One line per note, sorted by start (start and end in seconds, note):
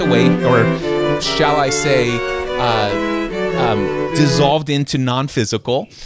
0.00 0.40 F3
0.00 0.43 B3
0.00 0.38 D4
0.00 0.38 G4
0.38 0.81 E3
0.38 0.79 C4
0.38 0.79 G4
0.38 0.79 C5
0.79 1.22 D3
0.79 1.20 F3
0.79 1.02 A4
0.79 1.23 D5
1.02 1.22 B4
1.22 1.63 C#3
1.22 1.64 G4
1.22 1.64 A#4
1.22 1.63 E5
1.63 2.07 D3
1.63 2.90 F#4
1.63 2.06 A4
1.63 2.04 F5
2.06 2.47 A#3
2.06 2.46 C#5
2.06 2.45 F#5
2.45 2.66 B3
2.45 3.27 B4
2.45 2.86 D5
2.66 2.86 A3
2.86 3.27 G#3
2.86 3.29 E4
2.86 3.30 E5
3.27 3.50 F#3
3.27 4.10 F#4
3.27 4.10 A4
3.27 3.50 D5
3.50 3.70 E3
3.50 3.70 C#5
3.70 4.10 D3
3.70 4.52 B4
4.10 4.51 E3
4.10 4.31 E4
4.10 4.52 G#4
4.32 4.52 D4